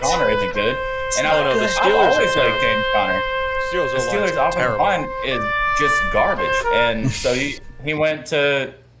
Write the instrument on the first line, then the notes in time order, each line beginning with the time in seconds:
oboe
0.00 B4
0.54 C5
5.29 D5
6.37 C5
6.63 A#4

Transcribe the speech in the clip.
Conner isn't good. and not I, good. The Steelers are always liked James Conner. Steelers, The Steelers offensive terrible. line is just garbage. And so he he went to